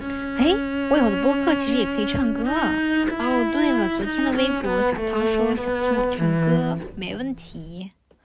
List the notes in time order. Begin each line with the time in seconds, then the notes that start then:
0.00 C#4
2.45 D#4
3.09 E4
4.03 D#4
4.35 C#4
4.64 B3
4.96 A3
5.56 B3
6.17 E3